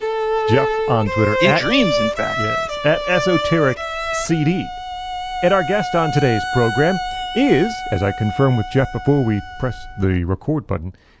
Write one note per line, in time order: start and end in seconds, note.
0.00 1.06 A4
1.06 1.59 C5
1.60 2.14 D5
2.16 2.68 E5
2.68 3.75 D5
3.76 4.29 E5
4.29 10.18 F#5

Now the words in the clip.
Jeff on Twitter. In at, dreams, in fact. Yes, at Esoteric CD. And our guest on today's program is, as I confirmed with Jeff before we pressed the record button,